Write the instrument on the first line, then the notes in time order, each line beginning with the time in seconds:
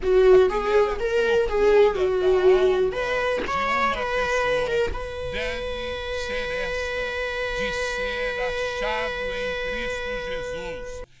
viola
0.02 F#4
0.49 G#4
0.99 A#4
1.49 G#4
1.94 F#4
2.92 B4
3.47 C#5
3.95 B4
4.67 A#4
4.93 B4